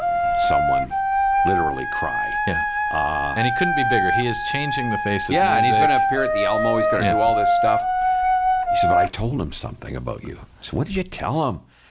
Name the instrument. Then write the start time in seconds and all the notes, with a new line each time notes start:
flute
0.00 F5
0.89 G5
1.71 G#5
3.38 G5
4.23 G#5
5.30 G5
6.15 D#5
6.99 F5
7.79 F#5
8.65 F5